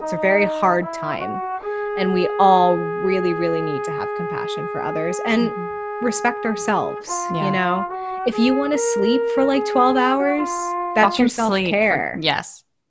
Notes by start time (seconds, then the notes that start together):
0.00 D#4
0.81 E4
1.19 F#4
1.62 G#4
7.08 F4
7.89 F#4
8.31 G#4
8.73 A#4
9.53 G#4
10.18 F#4
10.38 F4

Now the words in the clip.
It's a very hard time. And we all really, really need to have compassion for others and mm-hmm. respect ourselves. Yeah. You know, if you want to sleep for like 12 hours, that's your self care. Yes.